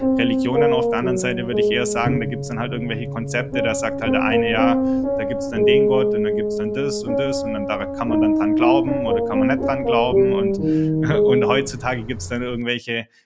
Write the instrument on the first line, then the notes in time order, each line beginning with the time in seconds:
tuba
0.00 C4
0.54 A#3
1.01 F#3
1.51 G#3
2.05 C#3
3.52 C#4
4.05 C4
4.30 A#3
4.56 C4
5.03 C#4
5.54 G#3
7.07 C#4
8.09 D#4
8.59 E4
8.86 C#4
9.08 A#3
9.33 C4
9.60 C#4
9.85 A#3
10.10 G3
10.58 D#3
11.11 G#3